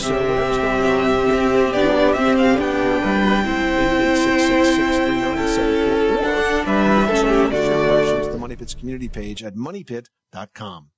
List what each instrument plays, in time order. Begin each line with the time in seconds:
0.00 cello C3, viola C4, violin G4 E5
1.32 cello C4
1.72 cello B3, viola D4, violin D5
2.13 cello C4, viola C4, violin E5
2.37 violin F5
2.58 cello B3, viola D4, violin G5
3.00 cello G3, violin B4
3.44 cello C4, viola E4, violin C5
5.35 cello C#4, violin A4
6.20 viola D4, cello D4, violin F#5
6.66 cello G3, violin B4 E5
7.07 cello A3, viola C#4, violin A4
7.28 violin G4
7.50 cello D3, viola A3, violin F#4 D5